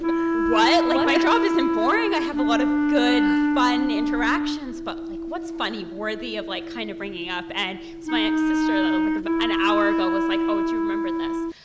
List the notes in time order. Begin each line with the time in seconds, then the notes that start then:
0.00 E4
2.32 D4
4.60 E4
8.04 D#4
9.23 E4